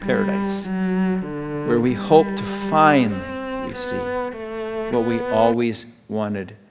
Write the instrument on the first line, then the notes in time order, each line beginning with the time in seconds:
cello
0.01 G3
0.64 F#3
1.22 D3
1.89 G3
3.09 C4
3.72 B3
4.32 A3
4.94 B3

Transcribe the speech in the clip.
paradise where we hope to finally receive what we always wanted